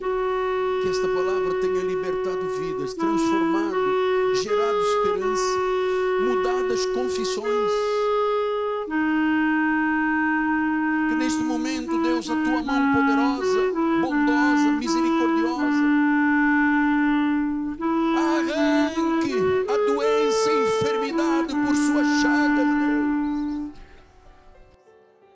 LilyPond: \new Staff \with { instrumentName = "clarinet" } { \time 4/4 \tempo 4 = 81 fis'1 | e'4 fis'4 gis'4 fis'4~ | fis'2 gis'2 | dis'1 |
e'8 dis'8 cis'4 fis'8 e'8 d'4 | e'4 d'2. | e'4 d'8 e'8 fis'8 gis'8 a'4~ | a'8 e'8 d'2. | }